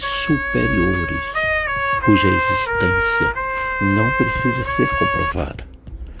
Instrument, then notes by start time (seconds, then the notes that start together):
trumpet
0.02 C#5
1.33 D#5
1.66 C#5
2.02 C5
2.66 A#4
3.35 C5
4.65 C#5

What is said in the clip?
superiores, cuja existência não precisa ser comprovada.